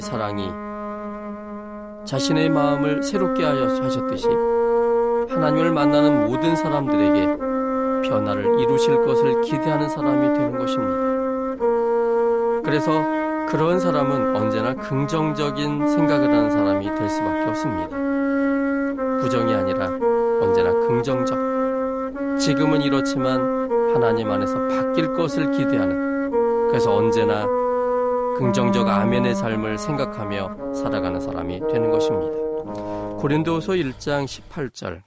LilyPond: \new Staff \with { instrumentName = "bassoon" } { \time 4/4 \tempo 4 = 57 gis2 cis'4 c'4 | ais4 c'8 d'8 dis'8 d'8 c'4 | ais4 dis'8 d'8 c'4 ais4 | dis'4 c'4 gis4 d'4 |
dis'4 cis'4 c'4 ais4 | c'4 cis'4 c'8 ais8 c'4 | cis'4 ais4 b4 g4 | gis4 cis4 dis4 gis,4 | }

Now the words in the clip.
사랑이 자신의 마음을 새롭게 하셨듯이 하나님을 만나는 모든 사람들에게 변화를 이루실 것을 기대하는 사람이 되는 것입니다. 그래서 그런 사람은 언제나 긍정적인 생각을 하는 사람이 될 수밖에 없습니다. 부정이 아니라 언제나 긍정적. 지금은 이렇지만 하나님 안에서 바뀔 것을 기대하는 그래서 언제나 긍정적 아멘의 삶을 생각하며 살아가는 사람이 되는 것입니다. 고린도서 1장 18절